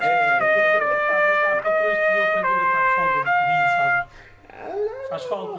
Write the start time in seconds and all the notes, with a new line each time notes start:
0.00 F5
0.40 D#5
0.79 D5
1.64 D#5
2.43 C5
3.25 F5